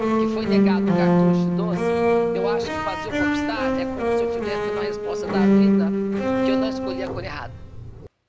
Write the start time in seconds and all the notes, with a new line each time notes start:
0.00 A3
0.45 G3
0.88 F3
1.76 A#3
2.66 D#4
3.10 D4
3.55 C4
3.98 A#3
4.41 G#3
5.31 G3
6.18 C4